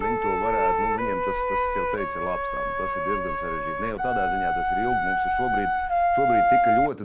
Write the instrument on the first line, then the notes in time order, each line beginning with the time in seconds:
flute
0.00 A4
0.97 B4
1.96 C#5
3.96 F#5
5.89 F5